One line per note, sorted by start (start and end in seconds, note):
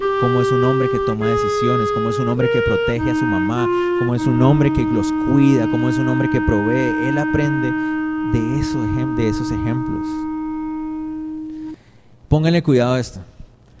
0.00 1.18 G4
1.18 2.36 G#4
2.36 2.95 A#4
2.95 3.53 D#4
3.53 4.12 F4
4.13 11.74 D#4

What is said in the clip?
cómo es un hombre que toma decisiones, cómo es un hombre que protege a su mamá, cómo es un hombre que los cuida, cómo es un hombre que provee. Él aprende de esos, de esos ejemplos. Pónganle cuidado a esto.